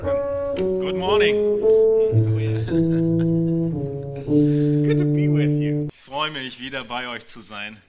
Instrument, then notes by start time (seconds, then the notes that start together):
tuba
0.03 C#4
0.56 F#3
1.05 G#3
1.61 A3
2.11 A2
2.69 E3
3.73 C#3
4.27 D3